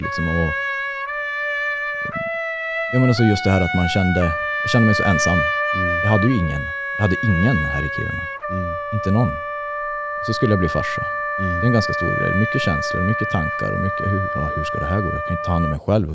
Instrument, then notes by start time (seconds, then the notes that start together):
trumpet
0.01 C#5
1.06 D5
2.12 E5
3.17 F#5
4.21 D5
6.28 C#5
8.41 D5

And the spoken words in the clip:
Liksom. Och, ja men alltså just det här att man kände, jag kände mig så ensam. Mm. Jag hade ju ingen. Jag hade ingen här i Kiruna. Mm. Inte någon. Och så skulle jag bli farsa. Mm. Det är en ganska stor grej. Mycket känslor, mycket tankar och mycket hur, ja, hur ska det här gå? Jag kan inte ta hand om mig själv.